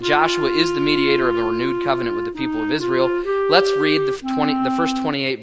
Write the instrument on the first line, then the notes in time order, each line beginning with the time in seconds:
clarinet
0.00 F4
2.34 D#4
2.79 F4
3.23 G4
4.21 C4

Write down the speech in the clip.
Joshua is the mediator of a renewed covenant with the people of Israel, let's read the, 20, the first 28